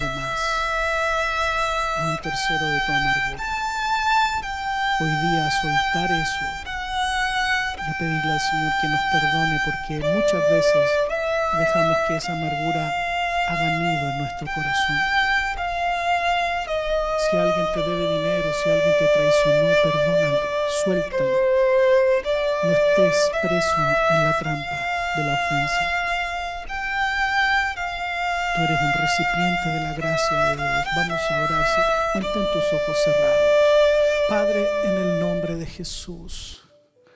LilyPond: \new Staff \with { instrumentName = "violin" } { \time 4/4 \tempo 4 = 54 e''2 g''4 a''4 | g''2 fis''4 g''4~ | g''4 d''4 e''4 f''4~ | f''4 g''4 f''4 dis''4 |
d''2. c''4 | d''4 e''4 f''2 | g''4 f''2 e''8 f''16 g''16 | e''4 d''2. | }